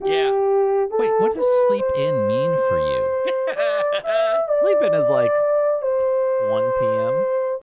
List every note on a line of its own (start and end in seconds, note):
0.00 0.90 G4
0.90 1.35 A4
1.37 1.78 B4
1.78 3.56 C5
3.56 4.01 D5
4.03 4.48 E5
4.48 5.82 D5
5.82 7.61 C5